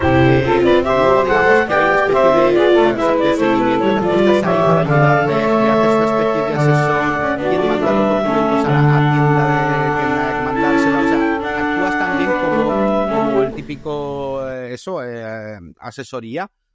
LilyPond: <<
  \new Staff \with { instrumentName = "clarinet" } { \time 4/4 \tempo 4 = 142 c''4. d''8 e''4 fis''4 | g''4 e''4 d''4 e''8 d''8 | c''8 b'8 cis''8 d''4 e''4 f''8~ | f''8 e''2. fis''8~ |
fis''4. d''4 e''4.~ | e''8 fis''2.~ fis''8~ | fis''4 a''4. g''8 fis''4~ | fis''2 e''2 | }
  \new Staff \with { instrumentName = "saxophone" } { \time 4/4 g'4 a'8 b'8 c''2 | d''4 c''4 gis'8 a'8 b'4 | a'2 b'8 cis''4 d''8~ | d''8 cis''2. d''8~ |
d''4. fis'4 b'4 a'8~ | a'1~ | a'1~ | a'4 b'2 a'8 g'8 | }
  \new Staff \with { instrumentName = "viola" } { \time 4/4 e'4 f'4 g'4 a'4 | g'4. f'4. e'4~ | e'4. f'4 g'4 a'8~ | a'1~ |
a'4. d'2 cis'8~ | cis'8 d'2.~ d'8~ | d'4 e'8. d'16 e'4 d'4~ | d'2. cis'4 | }
  \new Staff \with { instrumentName = "double bass" } { \time 4/4 c4 c'2 gis8 a8 | b4 c'4 b8 a8 gis4 | a4 g8 f16 g8. f8 e8 d8~ | d8 a2. d8~ |
d8 d'8 cis'8 b8 a8 g4 a8~ | a8 d2. d'8~ | d'4 cis'2 d'4~ | d'8 cis'8 b8 a8 g4 a4 | }
>>